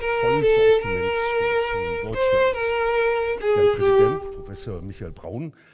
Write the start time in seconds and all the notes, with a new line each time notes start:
0.00 A#4
0.42 A4
0.80 A#4
2.14 C5
2.53 A#4
3.41 G#4
3.79 G4